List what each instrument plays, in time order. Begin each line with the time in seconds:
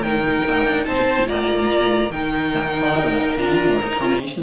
0.00 cello D#3, viola D#4, violin A#4 G5
0.46 cello D#4
0.65 cello D4
0.84 cello C4, violin C5 A5
1.25 cello A#3, viola F4, violin D5 A#5
2.10 cello D#3, viola D#4, violin A#4 G5
2.97 cello D#4
3.38 cello D4, viola F4, violin A#5
3.82 cello D#4, viola D#4
3.99 cello C#4, viola F4